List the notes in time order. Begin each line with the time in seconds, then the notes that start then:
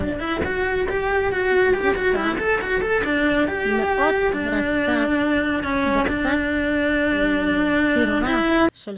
0.00 D4
0.19 E4
0.44 F#4
0.89 G4
1.32 F#4
1.73 G4
1.95 F#4
2.15 E4
2.38 A4
2.61 F#4
2.81 A4
3.04 D4
3.47 G4
4.33 D4
5.63 C#4
6.08 D4
8.25 E4